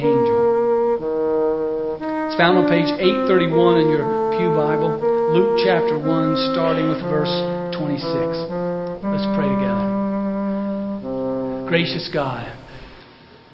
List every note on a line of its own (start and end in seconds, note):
0.00 0.98 A#3
0.98 1.98 D#3
1.99 2.48 D#4
2.48 2.98 D4
3.01 3.50 C4
3.50 3.98 A#3
3.98 4.98 A3
5.00 6.00 A#3
6.00 7.00 C4
7.00 8.00 F3
8.00 8.47 E3
8.47 8.97 F3
9.02 11.00 G3
11.00 12.00 C3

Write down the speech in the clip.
angel. It's found on page 831 in your Pew Bible, Luke chapter 1, starting with verse 26. Let's pray together. Gracious God,